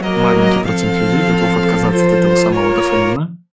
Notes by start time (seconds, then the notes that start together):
0.00 F#3 A#3 A#4 D#5
0.64 F3 C4 A4 F5
1.91 F4 C5
2.52 A#3 A#4 C#5